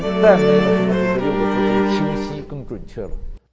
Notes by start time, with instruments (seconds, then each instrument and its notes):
0.00 cello F#3, viola A3, violin A4 D5
0.91 violin C5
1.18 cello G3, viola D4, violin G4 A#4